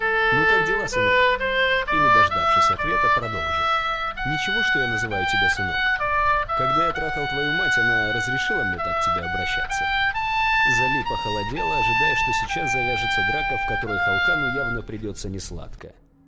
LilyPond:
\new Staff \with { instrumentName = "oboe" } { \time 4/4 \tempo 4 = 130 a'2 b'4 c''4 | d''4 e''4 d''4 e''4~ | e''4 fis''2 g''4 | fis''4 d''4 e''4 fis''4~ |
fis''2. e''4 | fis''4 g''4 a''2 | ais''4 a''2 g''4~ | g''2 f''2 | }